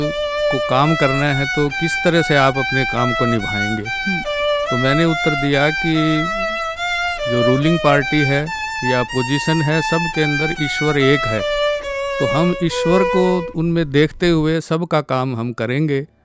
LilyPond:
\new Staff \with { instrumentName = "violin" } { \time 4/4 \tempo 4 = 142 d''2 e''4 fis''4 | g''4 fis''4 g''4 e''4 | fis''4 g''4 d''4 e''4 | f''4 g''4 e''2 |
f''4 d''4 dis''4 g''4 | a''4. ais''4. a''4 | g''4 fis''4 e''4 d''4 | cis''2 b'2 | }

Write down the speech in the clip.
को काम करना है तो किस तरह से आप अपने काम को निभाएँगे? हम्म। तो मैंने उत्तर दिया कि जो रूलिंग पार्टी है या अपोजिशन है सब के अंदर ईश्वर एक है। तो हम ईश्वर को उनमें देखते हुए सबका काम हम करेंगे